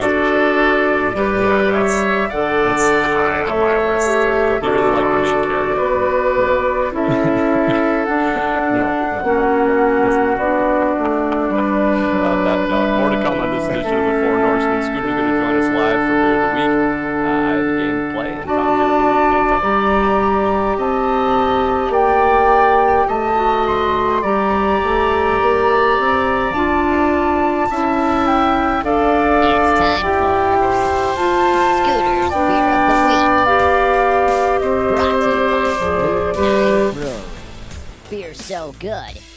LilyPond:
<<
  \new Staff \with { instrumentName = "flute" } { \time 4/4 \tempo 4 = 52 d''4. e''8 fis''4 e''4 | d''2 e''4 fis''4~ | fis''4 d''2 e''4~ | e''4 fis''2. |
a''4 ais''4 a''4 g''4 | a''8 c'''8 ais''2 a''4~ | a''8 g''8 f''4 g''4 a''4 | g''4 f''4 dis''8 d''4. | }
  \new Staff \with { instrumentName = "oboe" } { \time 4/4 a'4 b'8 cis''8 d''4 cis''4 | a'4 b'4 a'2 | fis'2 b'2 | a'1 |
d''2 dis''4 d''4 | dis''4 d''2. | e''4 d''4. c''4. | d''2 c''4. b'8 | }
  \new Staff \with { instrumentName = "clarinet" } { \time 4/4 fis'4 g'4 a'4. g'8 | fis'2 e'4 d'4 | cis'4 d'2. | cis'4 d'2. |
fis'4 g'2.~ | g'16 fis'8. g'2 f'4 | e'4 a'4 g'4 f'4 | d'4 g'2 gis'8 g'8 | }
  \new Staff \with { instrumentName = "bassoon" } { \time 4/4 d'4 g4 d4 a4 | d4 b4 cis'4 d'4 | ais4 b8 a8 g8 fis8 g8 e8 | a4 d2. |
d'4 g4 c'4 ais4 | a4 g8 a8 ais8 c'8 d'4 | cis'4 d'4 e'4 f'4 | b2 c'4 f8 g8 | }
>>